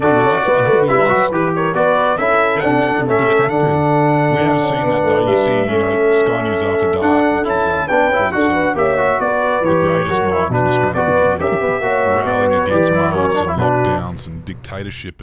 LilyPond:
<<
  \new Staff \with { instrumentName = "trumpet" } { \time 4/4 \tempo 4 = 137 d''2 e''4 b'8 cis''8 | d''4 e''4 fis''4 e''4 | fis''1 | e''1 |
fis''4 a''4 g''4 fis''4 | e''4 d''4 cis''2 | b'4 d''4 e''2 | d''8 cis''8 d''4 cis''4 b'4 | }
  \new Staff \with { instrumentName = "horn" } { \time 4/4 a'4 b'2~ b'8 ais'8 | b'4 a'2.~ | a'2. b'4~ | b'4 a'2.~ |
a'2 b'4 a'8 b'8 | cis''4 b'2 ais'4 | fis'4 b'4 ais'8 b'8 cis''4 | b'2 ais'4 fis'4 | }
  \new Staff \with { instrumentName = "trombone" } { \time 4/4 fis'2 e'8 fis'8 g'4 | fis'4 e'4 d'4 cis'4 | d'1~ | d'4 cis'2. |
d'4 e'4 d'8 e'8 fis'4 | g'8 fis'4. g'4 fis'8 e'8 | d'4 fis'4 g'4 fis'4~ | fis'4 g'8 e'8 cis'8 d'16 e'16 d'4 | }
  \new Staff \with { instrumentName = "tuba" } { \time 4/4 d'8 cis'8 b8 a8 g8 fis8 e4 | b4 cis'4 d'4 a4 | d2 d'8 cis'8 b8 a8 | g4 a2. |
d'4 cis'4 b8 cis'8 d'4 | ais4 b4 e4 fis4 | b,4 b4 cis'8 b8 ais4 | b4 e4 fis4 b,4 | }
>>